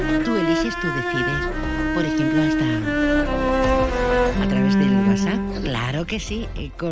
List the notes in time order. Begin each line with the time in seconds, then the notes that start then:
0.00 D#4
0.23 E4
0.64 F4
1.52 D#4
2.82 D4
3.26 C4
3.89 B3
4.33 G3